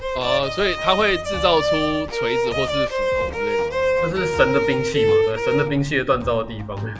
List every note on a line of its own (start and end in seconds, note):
0.00 0.21 C5
0.22 0.42 D5
0.43 1.24 D#5
1.24 2.07 D5
2.10 2.51 A#4
2.51 2.68 D#5
2.68 2.89 D5
2.90 3.31 C5
3.33 3.70 A#4
3.70 4.11 C5
4.16 4.92 A#4
4.92 5.33 A4
5.35 5.76 A#4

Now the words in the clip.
哦，所以他会制造出锤子或是斧头之类的。就是神的兵器嘛，对，神的兵器的锻造的地方。